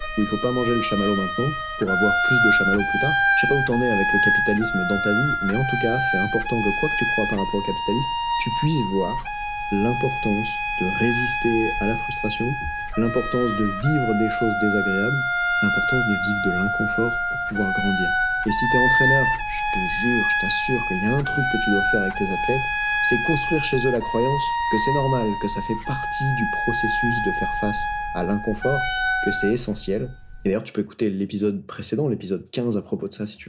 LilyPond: \new Staff \with { instrumentName = "oboe" } { \time 4/4 \tempo 4 = 65 dis''2 f''4 g''4 | gis''4 f''4 g''4 gis''4 | ais''2 gis''2~ | gis''2 dis''4 f''4~ |
f''2. fis''4 | a''4 gis''2 fis''4 | gis''2 ais''2 | gis''2. fis''4 | }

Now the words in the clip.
où il faut pas manger le chamallow maintenant pour avoir plus de chamallow plus tard. Je sais pas où t'en es avec le capitalisme dans ta vie, mais en tout cas, c'est important que quoi que tu crois par rapport au capitalisme, tu puisses voir l'importance de résister à la frustration, l'importance de vivre des choses désagréables, l'importance de vivre de l'inconfort pour pouvoir grandir. Et si t'es entraîneur, je te jure, je t'assure qu'il y a un truc que tu dois faire avec tes athlètes, c'est construire chez eux la croyance que c'est normal, que ça fait partie du processus de faire face à l'inconfort, que c'est essentiel. Et d'ailleurs, tu peux écouter l'épisode précédent, l'épisode 15 à propos de ça si tu